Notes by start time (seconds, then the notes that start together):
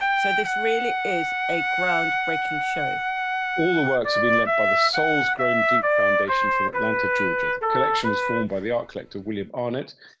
0.00 G5
0.44 F#5
4.04 D5
4.46 E5
4.93 F#5
5.38 E5
5.82 D5
6.28 C5
6.73 B4
7.61 A4
8.03 B4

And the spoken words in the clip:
So, this really is a groundbreaking show. All the works have been lent by the Souls Grown Deep Foundation from Atlanta, Georgia. The collection was formed by the art collector William Arnett